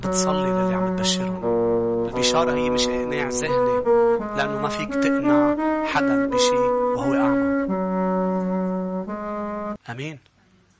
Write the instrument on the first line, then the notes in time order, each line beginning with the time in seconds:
bassoon
0.02 F#3
1.40 A#2
2.11 B2
3.45 B3
3.84 A#3
4.18 G#3
4.87 C#4
5.22 D4
5.57 D#4
5.93 C#4
6.29 B3
6.98 C#4
7.67 F#3
9.06 G#3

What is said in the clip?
بتصلي للي عم تبشرهم. البشارة هي مش إقناع ذهني. لأنه ما فيك تقنع حدا بشيء وهو أعمى. أمين.